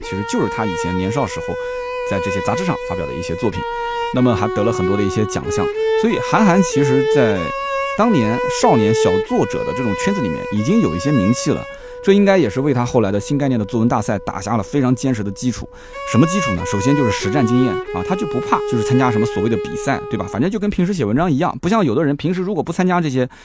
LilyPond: \new Staff \with { instrumentName = "violin" } { \time 4/4 \tempo 4 = 94 ais'2 b'2~ | b'4. ais'4 fis'4.~ | fis'8 gis'8 a'8 b'4 a'4 cis''8~ | cis''8 b'4 a'4 b'4.~ |
b'8 cis''2 b'4.~ | b'1~ | b'4 cis''4 b'4 fis'4 | gis'1 | }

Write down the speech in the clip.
其实就是他以前年少时候在这些杂志上发表的一些作品，那么还得了很多的一些奖项。所以韩寒其实，在当年少年小作者的这种圈子里面已经有一些名气了，这应该也是为他后来的新概念的作文大赛打下了非常坚实的基础。什么基础呢？首先就是实战经验啊，他就不怕就是参加什么所谓的比赛，对吧？反正就跟平时写文章一样，不像有的人平时如果不参加这些